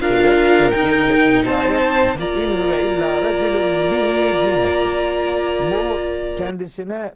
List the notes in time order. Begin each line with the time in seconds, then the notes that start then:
0.00 D4 F4 A#4 F5
0.70 D#4 G5
1.44 C4 C5 A5
2.15 A#3 F4 D5 A#5